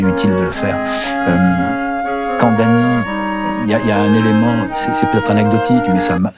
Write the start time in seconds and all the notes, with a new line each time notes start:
0.00 A#3 C#4 F4 C#5
0.25 C#4 F#4
0.52 G#3 C4 G#4 D#5
1.00 C#4 F5
1.56 C#3
2.03 C#4 G#4 C#5
2.26 C4
2.51 A#3 A#4
2.81 G#3
3.03 G3 D#4 A#5
3.67 G#3 C5 G#5
3.92 A#3
4.18 C4
4.44 C#4
4.65 D#4 A#4 G5
5.21 A#3 F5
5.43 C5
5.67 D4 A#4
5.94 G#4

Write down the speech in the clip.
utile de le faire. Euh, quand Dany, il y, a- il y a un élément, c'est peut-être anecdotique, mais ça,